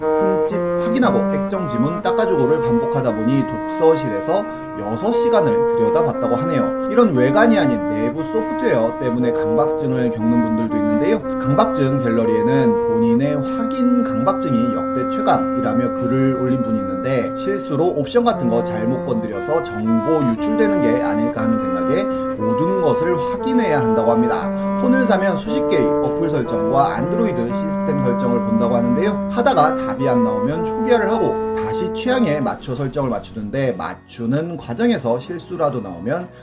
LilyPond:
\new Staff \with { instrumentName = "bassoon" } { \time 4/4 \tempo 4 = 59 dis8 f8 g8 gis8 ais4 dis'4~ | dis'4 ais4 c'4 d'4 | dis'4 dis4 dis'8 d'8 c'4 | ais4 c'2.~ |
c'2 f4 f'8 e'8 | d'4 c'4 b4 a4 | g4 d4 e8 f8 g4~ | g4 c'8 b8 a4. gis8 | }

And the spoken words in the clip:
흠집 확인하고 액정 지문 닦아주고를 반복하다 보니 독서실에서 6시간을 들여다봤다고 하네요. 이런 외관이 아닌 내부 소프트웨어 때문에 강박증을 겪는 분들도 있는데요. 강박증 갤러리에는 본인의 확인 강박증이 역대 최강이라며 글을 올린 분이 있는데 실수로 옵션 같은 거 잘못 건드려서 정보 유출되는 게 아닐까 하는 생각에 모든 것을 확인해야 한다고 합니다. 폰을 사면 수십 개의 어플 설정과 안드로이드 시스템 설정을 본다고 하는데요. 하다가 답이 안 나오면 초기화를 하고 다시 취향에 맞춰 설정을 맞추는데 맞추는 과정에서 실수라도 나오면